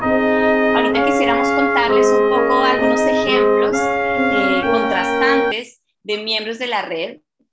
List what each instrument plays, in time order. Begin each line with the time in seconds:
0.00 tuba C4, trombone D#4, horn G#4, trumpet D#5
0.93 trombone C#4, tuba C#4, trumpet F5
1.86 tuba G#3, trombone C4, trumpet D#5
2.31 tuba A#3, trombone C#4
2.78 tuba C4, trombone D#4
3.25 tuba G#3, trombone C4
3.70 tuba C#4, trombone C#4, trumpet F5
4.15 tuba C4
4.62 tuba A#3, horn A#4, trumpet G5